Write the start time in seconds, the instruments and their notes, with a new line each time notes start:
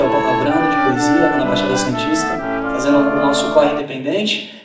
0.00 bassoon A3, clarinet E4, oboe C#5, flute A5
0.48 bassoon B3, clarinet D4, oboe D5, flute G5
0.73 bassoon C#4
0.93 bassoon D4, oboe A4, flute F#5
1.42 bassoon G3, oboe B4, flute E5
1.69 flute F#5 G5
1.90 bassoon A3, oboe A4, flute E5
2.16 clarinet B3
2.37 bassoon A2, clarinet C#4, oboe G4
2.61 oboe F4, flute D5
2.85 bassoon D3, clarinet A3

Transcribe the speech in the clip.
é o Palavrando de Poesia, lá na Baixada Santista, fazendo o nosso corre independente